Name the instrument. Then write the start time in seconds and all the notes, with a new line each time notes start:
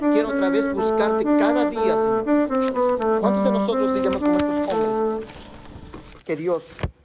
bassoon
0.00 D4
0.26 C#4
0.76 A3
1.23 D4
1.74 A3
2.24 D4
2.48 C4
2.73 B3
2.98 A3
3.21 G3
3.70 C4
4.19 D4
4.70 A3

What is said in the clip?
Quiero otra vez buscarte cada día, Señor. ¿Cuántos de nosotros diremos como estos hombres que Dios